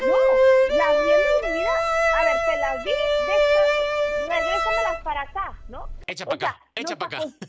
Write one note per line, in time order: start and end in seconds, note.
0.00 0.69 C5
0.69 1.41 D5
1.41 2.86 E5
2.86 4.29 D5
4.29 5.01 E5